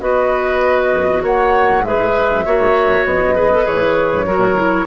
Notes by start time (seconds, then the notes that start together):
0.00 B3 F#4 B4 D#5
1.22 A#3 C#5 F#5
1.83 G#3 G#4 B4 E5
2.45 A#3 F#4 C#5
3.05 B3 D#5
3.34 G#4 B4
3.52 A4
3.63 E3 G#4 C#5
4.26 F#3 F#4 A#4
4.56 E4